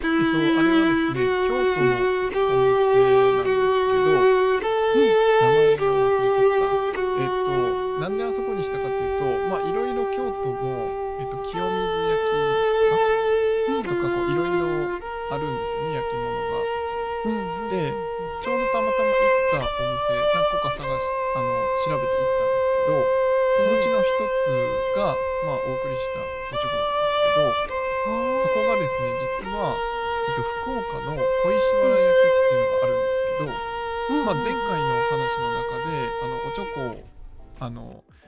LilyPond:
\new Staff \with { instrumentName = "violin" } { \time 4/4 \tempo 4 = 52 e'4 fis'4 g'4 fis'4 | a'4 g'4 fis'4 g'4~ | g'2 a'2 | f'4 ais'2. |
c''4 d''4 c''2~ | c''2. d''4 | c''4. ais'4. c''4~ | c''4 ais'2. | }